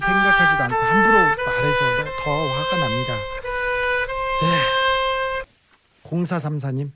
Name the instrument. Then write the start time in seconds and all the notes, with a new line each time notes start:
oboe
0.00 G4
0.70 A4
1.37 B4
2.05 C5
3.43 B4
4.07 C5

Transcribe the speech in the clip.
생각하지도 않고 함부로 말해서 더, 더 화가 납니다. 에 0434님